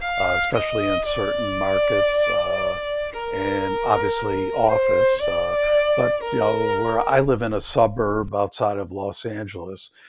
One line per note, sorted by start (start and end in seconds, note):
0.00 0.52 F5
0.55 1.05 D#5
1.05 3.12 D5
3.13 4.68 A#4
4.68 5.19 C5
5.19 6.20 D5
6.20 7.23 A#4